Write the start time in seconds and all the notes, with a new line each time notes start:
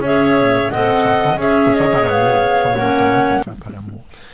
0.00 C#4 G#4 C#5 E5
0.69 C4 A4 D#5 F#5
1.37 C#4 G#4 C#5 E5
1.74 D#5
2.05 B3 F5
2.75 A#3 C#4 F#5